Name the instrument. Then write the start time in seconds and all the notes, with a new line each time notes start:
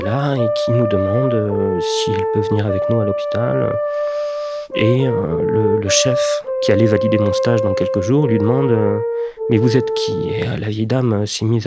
horn
0.00 C#5
0.36 D5
1.49 A4
2.66 D5
4.71 C5
4.98 A#4
5.29 A4
5.85 D5
6.44 C5
8.17 A#4
9.37 A4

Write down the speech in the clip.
là et qui nous demande euh, si elle peut venir avec nous à l'hôpital. Et euh, le, chef, qui allait valider mon stage dans quelques jours, lui demande euh, Mais vous êtes qui? Et la vieille dame s'est mise